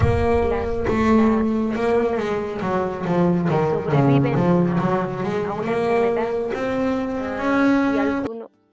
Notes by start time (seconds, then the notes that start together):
0.00 A#3
0.87 A3
1.75 A#3
2.17 G#3
2.61 F#3
3.05 F3
3.49 D#3
3.91 C#3
4.35 F3
4.80 F#3
5.23 G#3
5.64 A#3
6.53 C4
7.38 C#4